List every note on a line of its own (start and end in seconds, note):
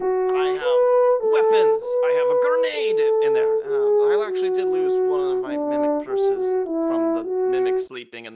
0.00 0.60 F#4
0.61 1.20 B4
1.20 1.80 A4
1.81 2.72 B4
2.73 3.64 A4
3.64 4.24 G#4
4.24 5.45 F#4
5.45 6.06 D4
6.08 6.35 G4
6.35 6.65 F#4
6.65 7.23 E4
7.23 7.84 F#4